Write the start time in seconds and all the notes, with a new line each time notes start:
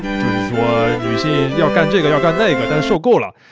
0.00 G3 D4 B4 G5
0.51 A3 C4 A4 F5
0.77 B3 D4
0.98 C4 E4 G4 E5
1.26 F4 A4
1.48 G3 G4 B4 D5
1.99 C4 C5 E5
2.24 B3
2.47 A3 C4 F5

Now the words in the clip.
就是说，女性要干这个，要干那个，但是受够了。